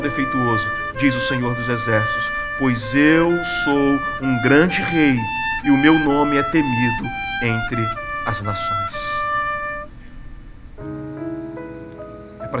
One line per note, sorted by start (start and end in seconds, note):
0.00 0.94 D5
0.94 1.40 C5
1.40 2.81 D5
2.81 3.28 C5
3.28 3.74 F5
3.74 4.21 D5
4.21 4.68 F5
4.68 5.15 G5
5.16 5.62 A5
5.63 6.09 G5
6.09 6.55 E5
6.55 7.02 A5
7.03 7.47 G5
7.47 7.70 F5
7.72 7.95 E5
7.95 8.42 D5
8.44 8.90 E5
8.92 9.86 D5